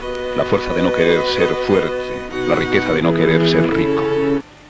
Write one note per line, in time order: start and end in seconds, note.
0.00 2.30 B3
0.00 2.28 F#4
0.00 2.29 B4
0.00 2.30 D#5
2.28 3.01 B2
2.28 2.99 D#4
2.28 3.01 F#4
2.28 3.00 F#5
3.01 3.71 E3
3.01 3.72 B3
3.01 4.41 E4
3.01 3.69 G#4
3.69 4.41 C#3
3.69 4.41 C#4
3.69 4.40 A4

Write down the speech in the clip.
La fuerza de no querer ser fuerte, la riqueza de no querer ser rico.